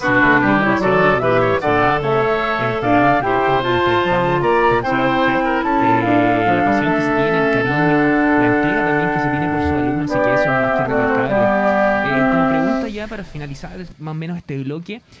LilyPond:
<<
  \new Staff \with { instrumentName = "flute" } { \time 4/4 \tempo 4 = 149 b'4. cis''8 d''4 e''4 | fis''4 e''2 f''4 | g''4 a''2 ais''4 | g''2 a''4 f''4~ |
f''4 e''2 fis''4~ | fis''1~ | fis''4 d''4 e''4 d''8 c''8 | d''2 e''2 | }
  \new Staff \with { instrumentName = "oboe" } { \time 4/4 fis'4 g'4 a'4 b'8 cis''8 | d''4 cis''2 d''4 | c''2. d''4 | c''4. ais'8 a'2~ |
a'1~ | a'1~ | a'4 g'2 fis'4 | g'1 | }
  \new Staff \with { instrumentName = "clarinet" } { \time 4/4 d'4. e'8 fis'4 g'4 | a'1 | g'4 f'2. | e'1 |
d'2 cis'4 d'4~ | d'1~ | d'2 c'8 b8 c'4 | b2 c'2 | }
  \new Staff \with { instrumentName = "bassoon" } { \time 4/4 b8 a8 g4 fis4 e4 | d4 a2 d'4 | e'4 f'4 f4 ais4 | c'2 cis'4 d'4 |
f8 g8 a2 d4~ | d1~ | d4 b4 c'4 a4 | g2 c'2 | }
>>